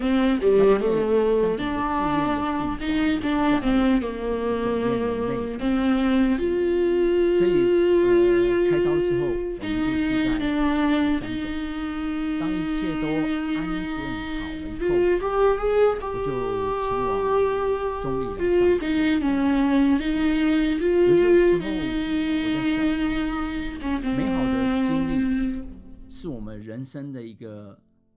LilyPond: \new Staff \with { instrumentName = "viola" } { \time 4/4 \tempo 4 = 75 c'8 g8 a4 d'4. dis'8 | d'8 c'8 ais2 c'4 | f'1 | dis'4 d'4 dis'2~ |
dis'2~ dis'8 f'8 g'8 gis'8 | g'2. f'8 dis'8 | cis'4 dis'4 f'4 dis'4~ | dis'4.~ dis'16 cis'16 c'2 | }